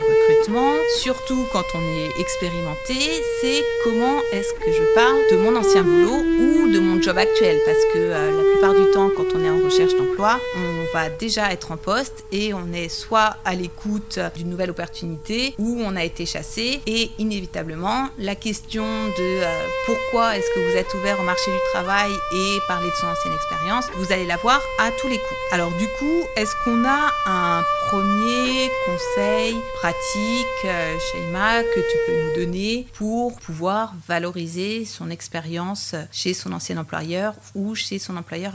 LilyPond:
\new Staff \with { instrumentName = "viola" } { \time 4/4 \tempo 4 = 59 a'8 ais'8 c''2 ais'4~ | ais'8 a'4 g'16 f'16 e'4 a'4 | g'4 fis'4 b'4 a'4~ | a'1~ |
a'2~ a'8 c''4. | ais'8 c''4 d''2 c''8~ | c''2 d''2 | c''8 b'8 c''2 ais'4 | }